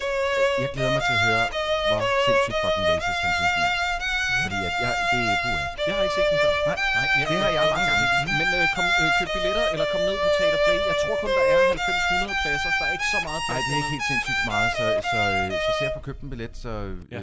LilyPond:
\new Staff \with { instrumentName = "violin" } { \time 4/4 \tempo 4 = 120 cis''4. dis''8 f''4 dis''4 | cis''4 dis''4 f''2 | fis''4 f''2~ f''8 d''8~ | d''4. g''4 dis''4 f''8~ |
f''8 g''4 f''4 dis''4 d''8~ | d''2~ d''8 c''4 f''8~ | f''8 g''4. gis''8 ais''4. | gis''8 g''8 f''8 dis''8 f''4 dis''4 | }